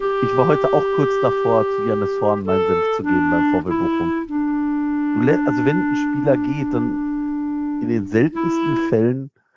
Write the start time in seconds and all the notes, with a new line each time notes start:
0.00 G4
2.44 A4
3.01 D4
3.67 E4
4.26 D4
8.32 E4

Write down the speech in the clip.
ich war heute auch kurz davor, zu Janis Horn meinen Senf zu geben beim VW Bochum. Du also wenn ein Spieler geht, dann in den seltensten Fällen